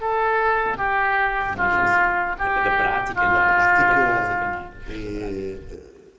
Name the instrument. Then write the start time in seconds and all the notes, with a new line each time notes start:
oboe
0.00 A4
0.77 G4
1.57 F4
2.38 G4
3.14 F4